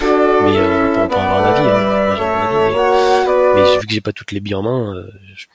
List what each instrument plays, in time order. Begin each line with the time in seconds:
0.00 bassoon D4, horn F#4, violin A4, flute D5
0.53 bassoon C#4, horn E4, flute E5
1.08 bassoon B3, horn B4, violin D5, flute F#5
1.37 bassoon A3
1.62 bassoon G3, flute E5
2.17 bassoon A3, horn A4, violin C#5
2.72 bassoon A#3, horn F#4, flute F#5
3.24 bassoon B3, violin B4, flute D5